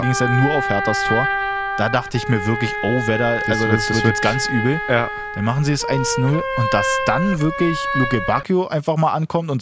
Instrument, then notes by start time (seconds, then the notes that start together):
oboe
0.00 G4
2.13 G#4
5.79 A#4
6.31 C5
7.38 C#5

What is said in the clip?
ging es dann nur auf Herthas Tor. Da dachte ich mir wirklich, oh, wer da, also das, das wird wird- jetzt ganz übel. Ja. Dann machen sie es 1-0 und dass dann wirklich Luke Bacchio einfach mal ankommt und